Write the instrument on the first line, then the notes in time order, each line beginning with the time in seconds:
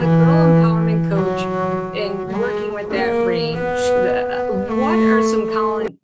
double bass
0.00 E3
1.17 F#3
2.33 G#3
2.95 A#3
3.54 B3
4.68 A3